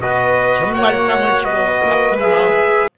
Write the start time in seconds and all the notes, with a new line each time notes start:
0.00 B3 F#4 B4 D#5
0.73 A#3 C#5 F#5
1.44 B3 B4 D#5
1.82 A#3
2.16 G#3 E5
2.22 G#4